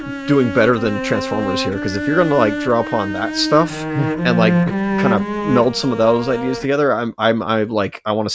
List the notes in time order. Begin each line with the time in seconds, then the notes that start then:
0.00 C#4
0.74 C4
1.73 D4
2.70 D#4
3.69 D#3
4.18 F3
4.70 G3
5.18 G#3
5.63 A#3